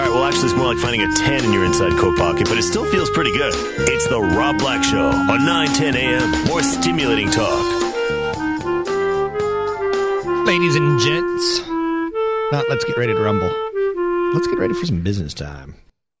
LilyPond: \new Staff \with { instrumentName = "clarinet" } { \time 4/4 \tempo 4 = 129 f'2 dis'4 f'4~ | f'2 gis'2 | ais'4 dis'4 cis'2~ | cis'4 dis'4 cis'8 c'8 cis'8 dis'8 |
f'4 ais'4 dis'8 f'8 g'4 | gis'4 g'4 f'2~ | f'4 e'4 a'4 ais'4 | a'4. g'8 f'2 | }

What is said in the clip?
right, well, actually, it's more like finding a 10 in your inside coat pocket, but it still feels pretty good. It's the Rob Black Show on 9 10 a.m. More stimulating talk. Ladies and gents, not let's get ready to rumble. Let's get ready for some business time.